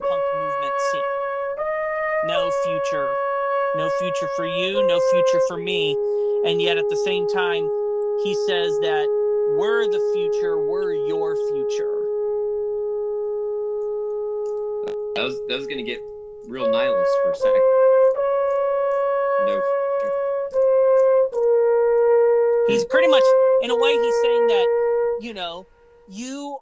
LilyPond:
\new Staff \with { instrumentName = "horn" } { \time 4/4 \tempo 4 = 76 cis''2 dis''4 cis''4~ | cis''2 c''4 gis'4~ | gis'1~ | gis'1~ |
gis'1~ | gis'4 cis''4 c''4 cis''4~ | cis''2 c''4 ais'4~ | ais'4 c''4 ais'2 | }